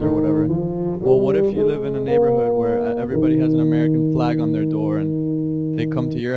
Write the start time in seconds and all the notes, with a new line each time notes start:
0.00 D#3
0.48 F3
1.02 G3
1.56 G#3
2.07 A#3
3.12 D#3